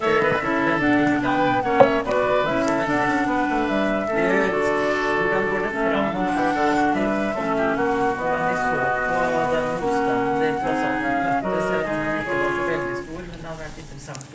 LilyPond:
<<
  \new Staff \with { instrumentName = "flute" } { \time 4/4 \tempo 4 = 147 e''2 fis''4 g''4 | fis''8 e''8 d''4 e''4 fis''4~ | fis''4 e''4. d''4.~ | d''2 e''4 fis''4~ |
fis''4 e''2 fis''4 | dis''1 | fis''2. f''4 | dis''2 cis''2 | }
  \new Staff \with { instrumentName = "oboe" } { \time 4/4 cis''8 b'8 a'2 b'4 | cis''4 b'4. a'4. | b'2 a'2~ | a'2.~ a'8 g'8 |
a'8 fis'8 b'4 a'8 g'8 fis'4~ | fis'1~ | fis'2 gis'2 | ais'4 gis'2. | }
  \new Staff \with { instrumentName = "clarinet" } { \time 4/4 a'4 e'4 d'2 | cis'4 fis'4 e'4 d'4~ | d'2 cis'4 fis'4~ | fis'2 cis'4 d'4~ |
d'2 cis'2 | b1 | cis'2 dis'4. cis'8 | fis'4 dis'4 f'2 | }
  \new Staff \with { instrumentName = "bassoon" } { \time 4/4 a8 b8 cis'4 d'4 b4 | ais4 b4 cis'4 d'8 cis'8 | b8 a8 g4 a4 d4~ | d2 a8 g8 fis8 e8 |
d4 g4 a4 ais4 | b4 b,2 b4 | ais2 c'4 cis'4 | fis4 gis4 cis2 | }
>>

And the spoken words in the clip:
til et vennlig land og komme som venner. Eh, Hvordan går det fram at de, om de, hvordan de så på den motstanden de tross alt møtte, selv om den ikke var så veldig stor? Men det hadde vært interessant